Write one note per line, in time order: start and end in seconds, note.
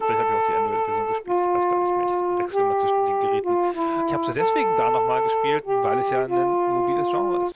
0.00 1.22 A4
1.24 2.49 F4
2.50 3.41 G4
3.41 3.72 F4
3.72 4.35 E4
4.36 5.61 A4
5.63 6.25 G4
6.25 7.50 F4